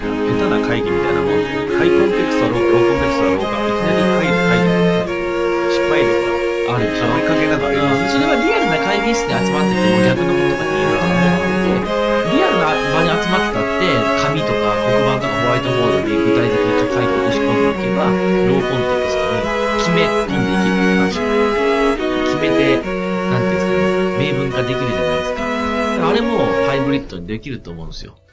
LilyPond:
<<
  \new Staff \with { instrumentName = "violin" } { \time 4/4 \tempo 4 = 71 gis'2. cis''4 | dis''4 f''8 dis''8 cis''2 | dis''4 f''2 ais''4 | gis''2 dis''4 gis''8 fis''8 |
e''4 dis''4 e''8 dis''8 cis''4~ | cis''2 dis''4 e''4 | fis''4 e''4 dis''4 cis''4~ | cis''4 dis''4 e''8. gis'16 cis''4 | }
  \new Staff \with { instrumentName = "violin" } { \time 4/4 dis'4 f'8 dis'8 gis'4 ais'4 | c''2 ais'2 | gis'2 ais'4. c''8 | cis''2 c''8 cis''8 dis''4 |
cis''4 c''4 cis''4 gis'4 | fis'8 gis'8 ais'4 b'2 | ais'4 gis'4 fis'8 gis'8 ais'4~ | ais'4 b'2 ais'4 | }
  \new Staff \with { instrumentName = "viola" } { \time 4/4 c'4 cis'8 dis'8 f'8 dis'8 f'8 cis'8 | gis'4 a'4 f'2 | dis'4 cis'2~ cis'8 dis'8 | f'8 fis'8 gis'2.~ |
gis'2~ gis'8 fis'8 e'8 dis'8 | cis'4 fis'2 gis'4 | cis'4 b8 cis'8 dis'8 e'8 fis'4~ | fis'2 b4 cis'4 | }
  \new Staff \with { instrumentName = "cello" } { \time 4/4 gis4 cis4 cis'8 c'8 ais4 | gis8 fis8 f4 ais2 | c'4 cis'4 ais4 fis4 | cis8 dis8 f8 fis8 gis8 ais8 c'8 gis8 |
cis'4 gis4 cis4 cis'8 b8 | ais8 gis8 fis4 b8 ais8 gis4 | fis4 gis8 ais8 b4 fis4~ | fis4 b4 gis4 ais4 | }
>>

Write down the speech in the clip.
あの、下手な会議みたいなもんで、ハイコンテクストだろうが、ローコンテクストだろうが、いきなり入る会議の、なんかこう、失敗例は、あるでしょ？あまり関係なくありますよね、うんでそれはリアルな会議室に集まってても逆のことが言えると思ってて、リアルな場に集まってたって、紙とか黒板とかホワイトボードに具体的に書いて落とし込んでいけば、ローコンテクストに決め込んでいき、確かに。決めて、なんていうんですかね、明文化できるじゃないですか。だからあれもハイブリッドにできると思うんですよ。